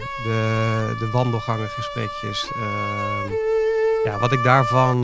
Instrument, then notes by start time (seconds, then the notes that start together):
viola
0.00 C#5
0.80 D5
2.46 C#5
3.29 A4
4.12 D5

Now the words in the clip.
de, de wandelgangengesprekjes. Uh, ja, wat ik daarvan